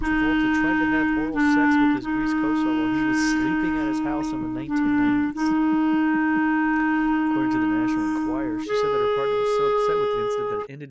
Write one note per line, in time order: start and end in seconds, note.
0.01 1.32 D#4
1.32 1.99 D4
2.01 4.66 D#4
4.66 5.33 D4
5.33 8.66 D#4
8.66 10.66 G#4